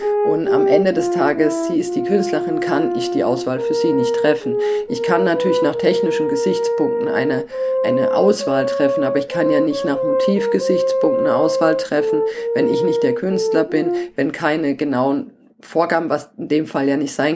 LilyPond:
\new Staff \with { instrumentName = "horn" } { \time 4/4 \tempo 4 = 136 gis'4 g'4 f'4 e'4 | f'1 | ais'2 gis'4 ais'4 | b'4 ais'2.~ |
ais'4 c''2 cis''4~ | cis''4 c''4 cis''8 c''4 ais'8 | c''2. a'4 | ais'2 a'4 f'4 | }